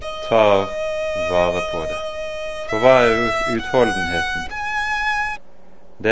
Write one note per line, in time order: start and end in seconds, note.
0.01 2.68 D#5
2.68 3.57 E5
3.59 4.48 F#5
4.50 5.37 G#5